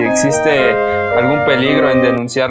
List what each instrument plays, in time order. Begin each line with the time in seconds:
0.00 tuba C4, trombone D#4, horn D#5, trumpet G#5
0.27 tuba A#3, trumpet G5
0.56 tuba G#3, trombone C5, trumpet F5
1.09 tuba A#3, trombone A#4, horn D5
1.63 tuba C4, trombone G4, horn C5, trumpet D#5